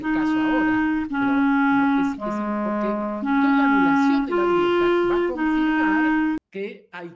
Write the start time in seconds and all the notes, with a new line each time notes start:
0.00 D#4
1.10 C#4
2.17 G#3
3.22 C#4
4.28 F4
5.33 D#4